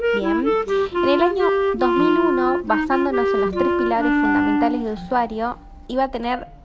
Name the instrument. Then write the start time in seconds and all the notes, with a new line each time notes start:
clarinet
0.00 A#4
0.21 E4
0.43 A4
0.66 G4
0.91 F4
1.36 G4
1.77 F4
2.65 D#4
2.88 F4
3.09 G4
3.52 F4
3.96 D4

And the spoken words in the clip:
Bien, en el año 2001, basándonos en los tres pilares fundamentales de usuario, iba a tener